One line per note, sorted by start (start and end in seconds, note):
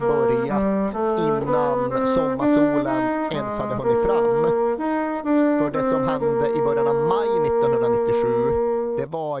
0.00 0.47 A#3
0.48 0.93 G3
0.93 1.40 A3
1.45 1.89 B3
1.89 2.37 C4
2.39 2.85 D4
2.85 3.32 D#4
3.32 3.80 G#3
3.82 4.77 A#3
4.77 5.23 D#4
5.23 5.71 D4
5.72 6.19 C4
6.19 9.05 A#3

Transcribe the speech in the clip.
börjat innan sommarsolen ens hade hunnit fram. För det som hände i början av maj 1997, det var